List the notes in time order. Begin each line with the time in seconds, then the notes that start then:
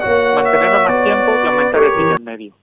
0.00 A#3 F#4 C#5 F#5
0.44 E5
0.87 B3 D5
1.30 B4
1.72 A3 G4 A#4 C#5
1.95 E3